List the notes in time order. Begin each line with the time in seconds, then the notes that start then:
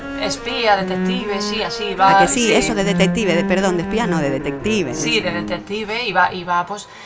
0.00 C#4
0.36 A#3
0.80 F#3
1.18 G#3
1.59 A#3
1.97 C4
2.20 C#4
2.38 D#4
2.60 D#3
2.81 F3
3.18 G3
3.61 G#3
3.80 G3
4.02 F3
4.20 D#3
4.40 C#3
4.59 A#2
4.80 D#3
5.21 G#2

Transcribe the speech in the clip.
espía, detective, sí, así va. ¿A que sí, eso de detective, perdón, de espía no, de detective. Sí, de detective y va, y va pues